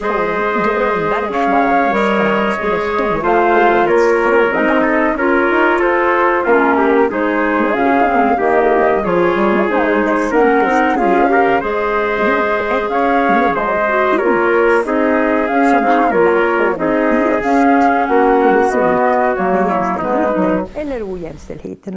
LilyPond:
<<
  \new Staff \with { instrumentName = "flute" } { \time 4/4 \tempo 4 = 93 dis''2 f''4 dis''4~ | dis''4 f''4 cis''4 dis''4 | cis''4 c''4 ais'4 c''4 | f''4 dis''4 cis''4 c''4 |
fis''4 f''4 dis''2 | f''4 dis''4 cis''4 dis''4 | f''4 cis''4 dis''4 f''4 | fis''4 dis''4 cis''4 b'4 | }
  \new Staff \with { instrumentName = "trumpet" } { \time 4/4 c''2 cis''2~ | cis''4 c''4 ais'4. a'8 | ais'4 a'4 f'8 g'8 gis'4~ | gis'4 g'4 gis'2 |
ais'4 gis'8 ais'8 c''2 | cis''4 c''4 ais'4 gis'4~ | gis'4 ais'4 gis'2 | fis'2~ fis'8 e'8 dis'4 | }
  \new Staff \with { instrumentName = "clarinet" } { \time 4/4 gis'2. ais'4 | gis'4 f'2 dis'4 | f'2 cis'4 dis'4 | cis'8 c'8 ais4 f'4 dis'4 |
cis'8 dis'8 f'8 g'8 gis'2~ | gis'4. fis'8 f'4 dis'4 | cis'8 dis'8 f'4 dis'4 cis'4~ | cis'4 b4 ais4 b8 dis'8 | }
  \new Staff \with { instrumentName = "bassoon" } { \time 4/4 gis2 cis'4 g4 | gis4 a4 ais4 c'4 | cis'8 dis'8 f'4 ais4 gis4 | cis4 dis4 f8 g8 gis4 |
ais8 c'8 cis'4 gis2 | cis'4 gis4 ais4 c'4 | cis'8 c'8 ais4 c'4 cis'4 | ais4 b4 fis4 gis8 fis8 | }
>>